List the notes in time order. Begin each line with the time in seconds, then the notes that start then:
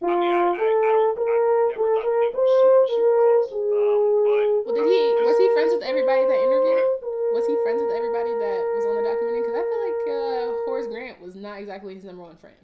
0.01 F4
0.58 A4
1.16 A#4
1.76 A4
2.03 A#4
2.34 C5
2.88 A#4
3.51 G#4
4.65 A#4
5.84 C5
7.02 A#4